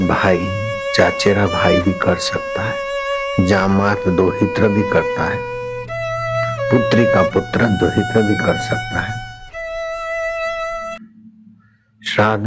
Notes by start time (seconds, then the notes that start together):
0.00 C#5
1.45 D5
1.84 C#5
3.68 B4
5.87 E5
6.58 C#5
7.30 F#5
9.53 E5